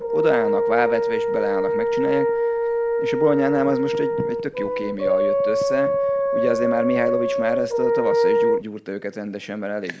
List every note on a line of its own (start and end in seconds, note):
0.00 4.53 A#4
4.53 4.98 B4
4.98 7.70 C#5
7.70 8.61 A#4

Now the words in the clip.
odaállnak, válvetve és beleállnak, megcsinálják. És a Bolonyánál az most egy, egy tök jó kémia jött össze, ugye azért már Mihálylovics már ezt a tavasszal is gyúr, gyúrta őket rendesen, mert elég...